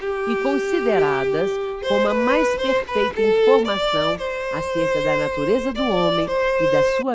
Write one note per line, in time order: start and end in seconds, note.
0.00 1.82 G4
1.82 2.08 C5
2.08 2.57 B4
2.57 2.83 C5
2.87 3.13 B4
3.15 3.65 A4
3.65 4.17 D5
4.18 5.74 C5
5.75 6.27 D5
6.27 7.03 C5